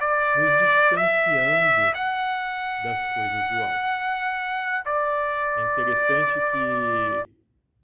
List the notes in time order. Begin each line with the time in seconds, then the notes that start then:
0.00 D5
0.96 E5
1.94 F#5
4.85 D5